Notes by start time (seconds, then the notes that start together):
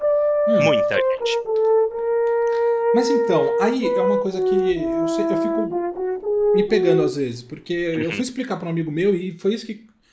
0.00 D5
0.94 C5
1.20 A#4
1.45 A4
1.91 A#4
3.81 B4
4.29 F#4
4.75 E4
5.70 F4
5.96 F#4
6.23 G#4
6.68 F#4